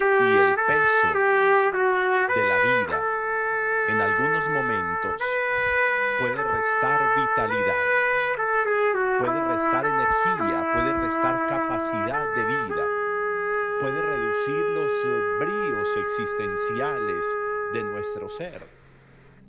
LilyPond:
\new Staff \with { instrumentName = "trumpet" } { \time 4/4 \tempo 4 = 104 g'4 a'4 g'4 fis'4 | b'4 a'2.~ | a'4 b'2 a'4~ | a'4 b'4. a'8 gis'8 fis'8 |
e'4 a'4 e'2~ | e'4 a'4 gis'2~ | gis'1~ | gis'1 | }